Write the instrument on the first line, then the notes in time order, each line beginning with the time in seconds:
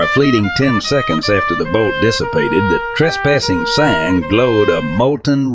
oboe
0.00 D5
0.21 D#5
0.42 F5
0.61 D5
0.83 D#5
1.22 D5
1.63 C5
2.22 A#4
3.01 G4
3.41 A#4
4.21 C5